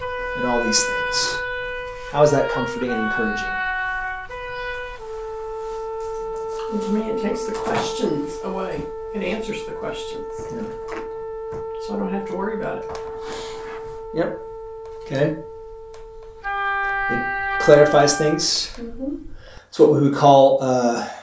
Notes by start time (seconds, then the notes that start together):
0.00 B4
2.13 A#4
2.87 F#4
4.29 B4
4.99 A4
16.43 G4